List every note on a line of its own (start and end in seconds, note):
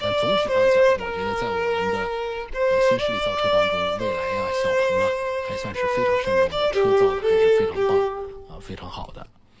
0.00 0.47 D5
0.47 0.97 C5
0.98 2.48 A#4
2.53 2.98 C5
2.98 3.98 D5
3.98 5.73 C5
5.74 6.24 B4
6.24 6.49 C5
6.51 6.73 D5
6.73 7.22 G4
7.22 7.72 A4
7.75 8.25 G4